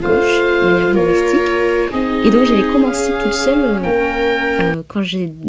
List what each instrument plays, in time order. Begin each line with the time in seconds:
0.00 tuba A3, viola F4 C5, oboe F5
0.93 tuba A#3, viola A#4, oboe C#5
1.90 tuba C4, viola D#4 G#4, oboe D#5
2.84 viola C#4, tuba C#4, oboe F5
3.83 tuba A#3, viola A#4, oboe G5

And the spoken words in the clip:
gauche, de manière humoristique. Et donc j'avais commencé toute seule, euh, euh, quand je